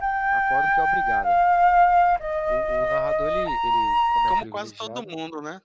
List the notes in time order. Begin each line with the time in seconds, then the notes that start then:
0.00 G5
1.23 F5
2.19 D#5
3.46 A#5